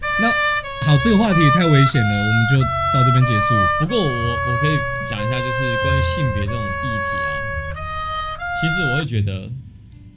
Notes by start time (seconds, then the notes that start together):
0.01 D5
0.63 C#5
1.30 D5
1.59 E5
1.93 F5
2.59 E5
3.20 D5
3.88 C#5
5.16 C5
6.46 C#5
7.74 D#5
8.38 F5